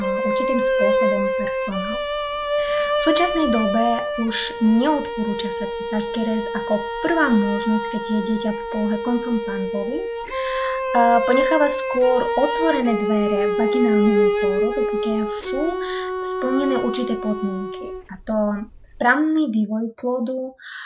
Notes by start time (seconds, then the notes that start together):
0.00 C5
1.71 D5
4.27 A#4
10.29 C5
12.01 A#4
12.84 G#4
15.44 F#4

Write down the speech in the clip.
určitým spôsobom personál. V súčasnej dobe už neodporúča sa cisársky rez ako prvá možnosť, keď je dieťa v polohe koncom panvovi. Ponecháva skôr otvorené dvere vaginálnemu pôrodu, pokiaľ sú splnené určité podmienky. A to správny vývoj plodu